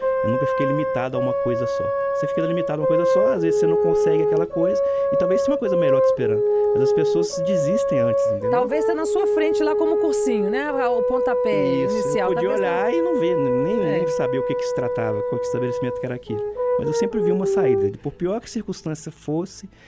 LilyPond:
\new Staff \with { instrumentName = "horn" } { \time 4/4 \tempo 4 = 107 c''2 cis''2~ | cis''4 c''4 gis'2 | cis''2 c''4 gis'4~ | gis'4 cis''2 b'8 a'8 |
gis'2. b'4~ | b'1~ | b'1~ | b'4 gis'8 b'8 ais'8 gis'8 g'4 | }